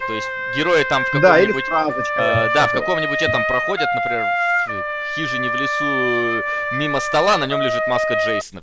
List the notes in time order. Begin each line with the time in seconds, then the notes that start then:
0.00 C5
1.88 D5
2.80 D#5
3.76 F5
4.67 D5
7.49 D#5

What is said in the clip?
То есть герои там в Да, или каком-нибудь... фразочка. Э, да, в каком-нибудь этом проходят, например, в хижине в лесу э, мимо стола, на нем лежит маска Джейсона.